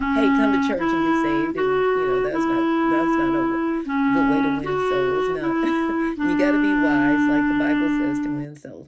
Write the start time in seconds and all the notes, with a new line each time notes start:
0.00 C#4
0.78 E4
1.54 F#4
2.31 E4
3.85 C#4
4.63 F#4
5.39 E4
6.16 D4